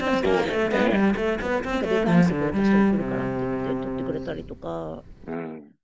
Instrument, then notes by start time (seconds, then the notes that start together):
cello
0.00 C4
0.25 A#3
0.48 A3
0.71 B3
0.91 G3
1.16 A3
1.40 B3
1.64 C4
1.84 A3
2.06 F3
2.30 D3
2.53 G3
2.97 C3